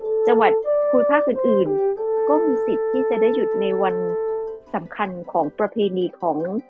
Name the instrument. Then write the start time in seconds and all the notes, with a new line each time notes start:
horn
0.00 A4
0.64 D5
1.34 C5
1.65 G4
1.96 A4